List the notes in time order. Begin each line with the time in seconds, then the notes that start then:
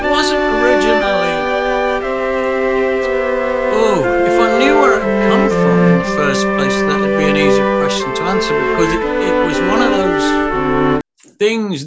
0.00 D4 F#4 D5 A5
1.00 B3 G4 G5
2.01 C4 C5 E5
3.01 B3
4.01 A3 F4 F5
4.50 G4
5.00 G3 A4 E5
5.50 F3 D5
6.03 G3 G4
7.01 B4
7.99 A3 A4 C5
8.52 F#4
8.78 E4
9.00 B3 D4 B4
9.50 C4 G4
10.02 D4 A4
10.49 D3 C4 F#4